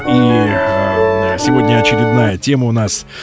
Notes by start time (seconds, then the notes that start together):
0.00 D4 F#4 B4 F#5
0.28 G#5
0.47 C#4 E4 C#5 A5
0.93 A3
1.36 D4 A4
1.43 F#5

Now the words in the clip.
И э, сегодня очередная тема у нас,